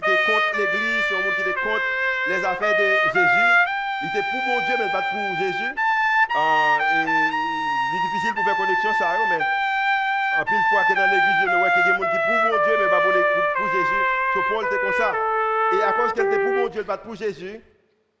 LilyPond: \new Staff \with { instrumentName = "trumpet" } { \time 4/4 \tempo 4 = 115 dis''4 d''2 c''4~ | c''4 dis''4 f''4 g''4~ | g''2. a''4 | ais''4 g''8 a''8 ais''2 |
a''2 g''2 | a''4 g''4 f''4 e''4 | d''2 c''2 | b'4 a'2 g'4 | }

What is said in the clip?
était contre l'église, c'est un monde qui était contre les affaires de Jésus. Il était pour bon Dieu mais pas pour Jésus. Euh, c'est difficile pour faire connexion ça, mais en pile fois que dans l'église, je vois qu'il y a des gens qui pour bon Dieu, mais pas pour, pour, Jésus. So Paul était comme ça. Et à cause qu'elle était pour bon Dieu, pas pour Jésus,